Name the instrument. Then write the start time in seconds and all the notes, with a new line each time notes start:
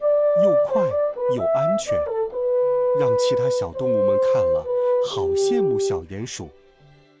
horn
0.00 D5
0.69 C5
0.90 D5
1.16 B4
1.38 E5
1.86 D5
2.06 A4
2.32 B4
3.73 C5
4.64 B4
5.11 G4